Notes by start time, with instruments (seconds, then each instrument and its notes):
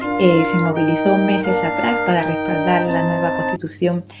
0.00 tuba D4, trombone F4, horn A#4, trumpet F5
0.72 trombone D#4, tuba D#4, trumpet G5
1.43 tuba A#3, trombone D4, trumpet F5
2.15 tuba D#4, trombone D#4, trumpet G5
2.50 tuba D4
2.85 tuba C4, horn C5, trumpet A5